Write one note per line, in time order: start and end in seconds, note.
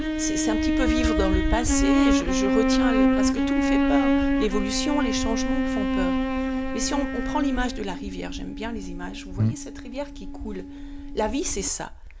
0.00 1.67 D#4
1.67 2.23 C#4
2.26 3.35 C4
3.35 4.46 C#4
4.49 7.79 C4
7.79 11.68 C#4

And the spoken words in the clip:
C'est un petit peu vivre dans le passé, je, retiens, parce que tout me fait peur. L'évolution, les changements me font peur. Mais si on, prend l'image de la rivière, j'aime bien les images, vous voyez mm. cette rivière qui coule. La vie, c'est ça.